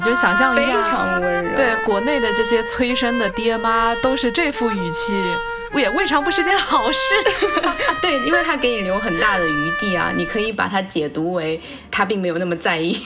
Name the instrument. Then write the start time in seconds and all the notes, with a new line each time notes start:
oboe
0.00 F4
0.72 E4
0.96 F4
1.20 G4
1.42 A4
1.89 A#4
2.88 C5
3.32 A#4
4.54 A4
4.76 A#4
5.70 G#4
6.19 G4
6.67 C5
7.40 D5
7.61 D#5
8.58 D5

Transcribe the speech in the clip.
就想象一下，非常温柔。对，国内的这些催生的爹妈都是这副语气。也未尝不是件好事，对，因为他给你留很大的余地啊，你可以把它解读为他并没有那么在意。